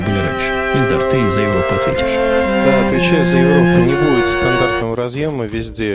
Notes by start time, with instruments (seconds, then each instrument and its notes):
0.00 cello C4, viola G4, violin E5 G5
0.97 violin C5 E5
1.46 cello A#3
1.95 cello A3, viola C4, violin F5
2.44 cello G3
2.92 cello F3, viola F4, violin G#5
3.86 cello A#3, violin C#5 F#5